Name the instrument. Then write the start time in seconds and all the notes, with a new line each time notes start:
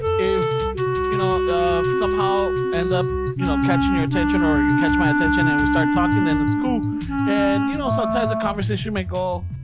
clarinet
0.00 A4
0.74 F#4
3.36 C#4
4.09 D4
7.05 C#4
7.81 A3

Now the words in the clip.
if, you know, uh, somehow end up, you know, catching your attention or you catch my attention and we start talking, then it's cool. And, you know, sometimes the conversation may go